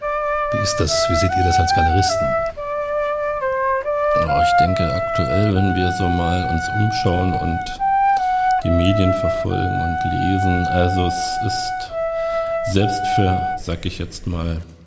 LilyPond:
\new Staff \with { instrumentName = "flute" } { \time 4/4 \tempo 4 = 141 d''2 e''4 fis''4 | g''8 fis''8 e''4 d''2 | c''4 d''4 f''4 e''4~ | e''4 fis''2.~ |
fis''2~ fis''16 g''4 fis''8.~ | fis''16 e''2 fis''4.~ fis''16~ | fis''1 | e''2 fis''2 | }